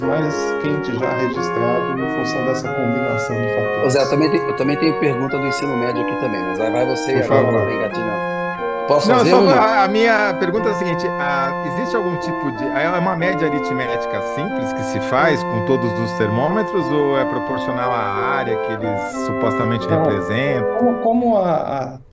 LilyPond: <<
  \new Staff \with { instrumentName = "trumpet" } { \time 4/4 \tempo 4 = 91 ais'4. c''8 cis''4 dis''4 | f''4 dis''4 cis''2 | f''8 fis''8 gis''4 g''4 dis''4 | gis''4 g''2. |
a''1 | f''4 g''2 a''4~ | a''2. g''4~ | g''8 f''8 e''4 d''2 | }
  \new Staff \with { instrumentName = "horn" } { \time 4/4 f'4 fis'4 gis'4 ais'8 c''8 | cis''4 c''4 gis'4 ais'4 | gis'8 ais'8 b'8 ais'4. gis'8 ais'8 | c''4 cis''4 c''2~ |
c''2. e''4 | a'4 d''4 c''2~ | c''2 d''4. b'8 | c''8 d''8 g'4 a'4 b'4 | }
  \new Staff \with { instrumentName = "trombone" } { \time 4/4 cis'4. dis'8 f'4 fis'4 | gis'4. fis'8 f'4 fis'4 | f'2 ais4 c'4 | f'2. e'4 |
f'2. e'4 | f'2 e'4 f'4~ | f'2. g'8 f'8 | e'8 d'8 c'2 b4 | }
  \new Staff \with { instrumentName = "tuba" } { \time 4/4 ais8 gis8 fis4 f4 dis4 | cis4 gis4 cis4 fis4 | cis'4 d'4 dis'4 gis8 g8 | f4 ais4 c'2 |
f2 f'8 e'8 d'8 cis'8 | d'8 c'8 ais4 c'4 f4~ | f4 f'8 e'8 d'8 c'8 b8 g8 | a8 b8 c'4 fis4 gis4 | }
>>